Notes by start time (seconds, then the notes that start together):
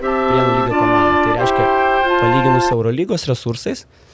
0.00 C4 G4 E5 A5
0.69 D4 F4 D5
1.36 E4 G4 C5 G5
2.01 F4
2.08 A5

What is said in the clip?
prienų lygio komanda. Tai reiškia, palyginus Eurolygos resursais,